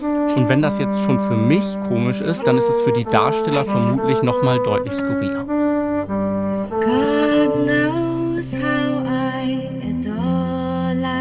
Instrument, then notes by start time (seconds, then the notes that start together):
bassoon
0.00 D4
0.60 G3
2.40 A#3
3.04 A3
3.66 G3
3.95 A3
4.24 B3
4.84 C#4
5.46 D4
6.07 G3
6.69 A3
7.29 D3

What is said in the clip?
Und wenn das jetzt schon für mich komisch ist, dann ist es für die Darsteller vermutlich noch mal deutlich skurriler. God knows how I.